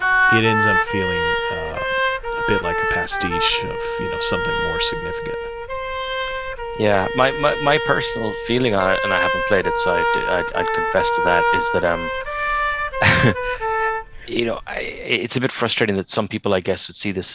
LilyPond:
\new Staff \with { instrumentName = "oboe" } { \time 4/4 \tempo 4 = 137 fis'4 a'4 ais'2 | c''4 ais'4 a'4 g'8 a'8 | ais'1~ | ais'4 c''2 ais'4~ |
ais'1 | c''2 ais'2 | a'4 ais'2 c''4 | d''4. c''4 b'8 a'4 | }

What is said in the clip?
It ends up feeling uh, a bit like a pastiche of you know something more significant. Yeah, my, my, my personal feeling on it, and I haven't played it, so I, I'd, I'd confess to that, is that um, you know, I, it's a bit frustrating that some people, I guess, would see this